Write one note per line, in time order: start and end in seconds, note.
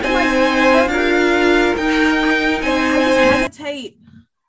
0.00 0.86 C4
0.00 0.87 D#4
0.00 0.90 C5
0.00 0.88 G#5
0.86 1.73 D4
0.86 1.77 F4
0.86 2.63 A#4
0.86 1.75 F5
1.77 3.47 D#4
1.77 2.62 D#4
1.77 2.61 G5
2.61 3.47 C4
2.61 3.47 C5
2.61 3.47 G#5